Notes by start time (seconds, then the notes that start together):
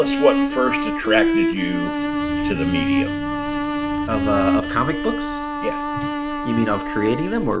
0.00 C#4
0.49 D4
1.04 E4
1.56 D4
2.55 C#4
3.05 D4
4.10 C#4
4.61 D4